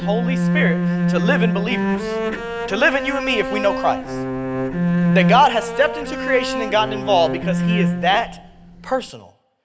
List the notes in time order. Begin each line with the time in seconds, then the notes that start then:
0.00 F3
1.66 G3
1.98 A3
2.35 A#3
2.69 C4
4.04 C3
4.72 F3
5.39 A#3
6.05 C4
6.73 C3
7.42 F3